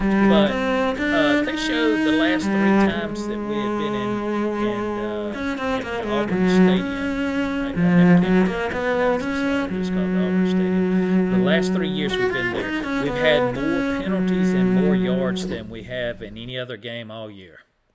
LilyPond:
\new Staff \with { instrumentName = "cello" } { \time 4/4 \tempo 4 = 124 g4 c'4 d'4 dis'4~ | dis'4 g4 gis2~ | gis2. cis'8 c'8 | ais8 gis8 fis4 cis'2 |
f4 fis8 ais8 b4 cis'4 | fis1~ | fis4 fis'8 f'8 dis'8 cis'8 b4 | cis'4 fis2. | }